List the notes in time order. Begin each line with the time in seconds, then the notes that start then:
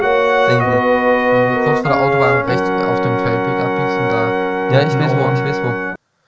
0.00 A#3 F#4 C#5 F#5
0.59 B3 B4 D#5
1.52 A#4
1.83 C#4 G#4 F5
2.44 F#3 A#4 F#5